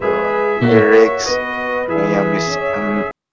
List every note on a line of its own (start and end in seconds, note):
0.00 0.61 G#3
0.00 0.62 G#4
0.00 0.61 B4
0.00 1.25 E5
0.62 1.24 A#3
0.62 1.87 F#4
0.62 1.24 C#5
1.24 1.87 B3
1.24 2.49 B4
1.24 1.87 D#5
1.87 2.46 E3
1.87 3.11 G#4
1.87 3.11 E5
2.46 3.09 C#4
2.46 3.11 C#5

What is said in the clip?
doon. Mm. Lyrics, ang iyang mus ang